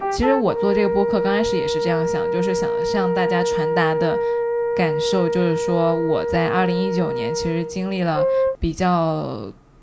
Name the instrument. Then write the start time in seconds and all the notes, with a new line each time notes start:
horn
0.00 G4
0.22 A4
0.46 A#4
8.13 C5